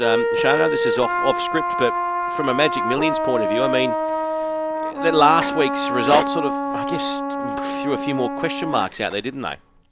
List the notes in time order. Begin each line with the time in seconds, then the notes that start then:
0.00 A#4
1.01 F4
2.99 D#4
4.94 C#4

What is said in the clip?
Um, know this is off off script, but from a Magic Millions point of view, I mean, that last week's result sort of, I guess, threw a few more question marks out there, didn't they?